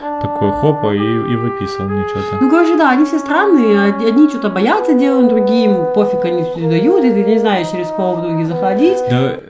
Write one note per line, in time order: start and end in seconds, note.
0.00 0.94 D4
0.97 1.88 G4
1.88 2.82 G#4
2.83 4.70 C#4
4.74 6.58 B3
6.58 7.52 A#3
7.53 8.47 D#4
8.47 9.39 B3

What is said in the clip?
Такой хопа и, и выписывал мне что-то. Ну, короче, да, они все странные. Од- Одни что-то боятся делать, другие им пофиг, они все дают, и ты не знаешь, через кого в итоге заходить. Да